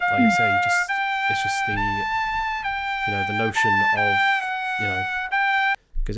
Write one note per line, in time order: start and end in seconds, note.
0.00 0.88 F5
0.88 1.76 G5
1.76 2.63 A5
2.63 3.52 G5
3.55 3.97 A5
3.97 4.41 G5
4.41 5.29 F#5
5.31 5.75 G5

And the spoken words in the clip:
like you Mm. say, you just it's just the, you know, the notion of you know, because